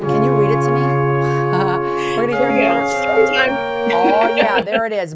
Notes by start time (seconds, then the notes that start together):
0.00 C#3 F4 G#4 C#5
2.28 C#4 G#4 C#5 F5
2.91 C4
3.46 A#3 A#4 G5